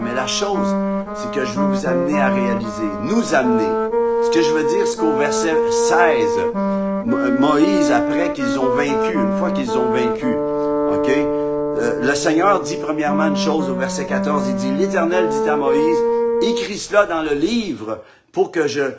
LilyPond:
\new Staff \with { instrumentName = "bassoon" } { \time 4/4 \tempo 4 = 115 gis4 g4 gis4 g8 f8 | g4 gis4. a4 ais8~ | ais4. a4 ais4.~ | ais8 g4 cis'4 d'4. |
cis'8 b8 a8 g4 a4 d8~ | d1~ | d4 g4 fis4 g4~ | g4 a4 ais2 | }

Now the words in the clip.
Mais la chose, c'est que je veux vous amener à réaliser, nous amener. Ce que je veux dire, c'est qu'au verset 16, euh, Moïse, après qu'ils ont vaincu, une fois qu'ils ont vaincu, OK? Euh, le Seigneur dit premièrement une chose au verset 14, il dit, l'Éternel dit à Moïse, écris cela dans le livre pour que je,